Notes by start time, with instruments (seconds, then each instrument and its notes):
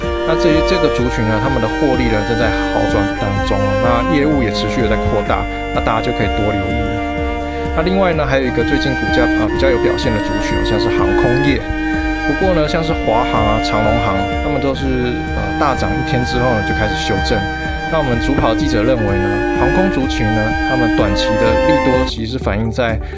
0.00 cello A#3, viola F4, violin A#4 D5
1.01 cello D#4, viola D#4, violin G5
2.11 cello D4
3.16 cello C4, violin C5
4.20 cello G#3, violin F5
5.26 cello A#3, viola D4, violin A#4
8.42 viola D#4, cello D#4, violin G5
9.47 cello D4, viola F4, violin A#5
10.00 viola D#4
10.51 viola F4
11.04 violin G#5
11.57 cello D#4, viola D#4, violin G5
12.63 cello A#3, viola D4, violin F5
14.73 cello D#3, viola D#4, violin G5
17.90 cello D#4
18.95 cello D4, viola F4, violin G#5
19.99 viola D#4, cello D#4, violin G5
21.03 cello C4, violin C5 A5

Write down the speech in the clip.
那至于这个族群呢，他们的获利呢正在好转当中，那业务也持续的在扩大，那大家就可以多留意了。那另外呢，还有一个最近股价啊比较有表现的族群哦，像是航空业。不过呢，像是华航啊、长龙航，他们都是呃大涨一天之后呢就开始修正。那我们主跑记者认为呢，航空族群呢，他们短期的利多其实反映在